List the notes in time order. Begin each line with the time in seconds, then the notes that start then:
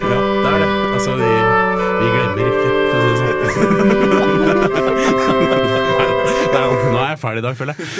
0.00 G3 G4 B4 D5
1.17 F#3 A4
1.78 B4
2.34 D3 G4 C5
2.95 F#4
3.53 G3 G4 B4
4.68 C4 C5 E5
5.87 B3